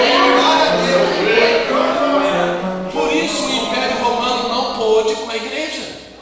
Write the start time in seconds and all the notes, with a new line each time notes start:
0.00 C#4
0.68 F3
1.31 A#3
1.66 C4
1.94 C#4
2.30 F3
2.61 F#3
2.93 D#3
3.25 G#3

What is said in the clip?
Por isso o Império Romano não pôde com a igreja.